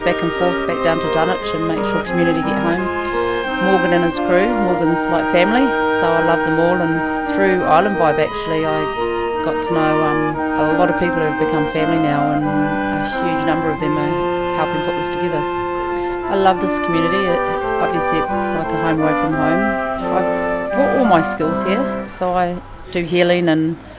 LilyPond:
<<
  \new Staff \with { instrumentName = "flute" } { \time 4/4 \tempo 4 = 87 dis''2. gis''4~ | gis''4 g''4 f''4 g''4~ | g''1 | b''8 ais''2 gis''8 g''4~ |
g''4 f''4 g''2 | a''1~ | a''4 g''2~ g''8 f''8 | e''4 d''2 c''4 | }
  \new Staff \with { instrumentName = "oboe" } { \time 4/4 ais'4 c''4. ais'8 gis'8 ais'8 | c''2~ c''8 ais'4.~ | ais'2. dis''4~ | dis''2 d''4 ais'4 |
c''2 b'4 c''4~ | c''1 | d''4. c''8 d''8 b'8 c''8 d''8 | g'4 a'4 g'8 f'8 e'4 | }
  \new Staff \with { instrumentName = "clarinet" } { \time 4/4 g'2 gis'4 c'4 | f'4 dis'4 f'4 dis'4~ | dis'1 | gis'8 g'8 f'8 dis'8 f'4 dis'4~ |
dis'4 d'8 c'8 d'4 e'4 | f'1~ | f'4 g'4. f'8 e'8 d'8 | c'2 b4 g4 | }
  \new Staff \with { instrumentName = "bassoon" } { \time 4/4 dis'8 cis'8 c'8 ais8 gis8 g8 f8 g8 | gis8 ais8 c'4 d'4 dis'4 | dis2 dis'8 d'8 c'8 ais8 | gis4 ais2 dis'8 d'8 |
c'8 ais8 gis4 g4 c'4 | f2. f'8 e'8 | d'8 c'8 b8 a8 b8 g8 a8 b8 | c'4 f4 g4 c4 | }
>>